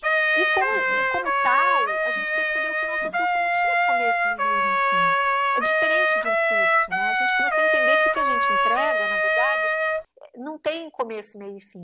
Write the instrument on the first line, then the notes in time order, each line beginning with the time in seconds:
trumpet
0.02 D#5
0.61 C5
1.24 C#5
1.86 D#5
3.12 F5
4.38 C#5
5.61 D#5
6.24 E5
6.90 F#5
7.51 D#5
8.14 C#5
8.75 D#5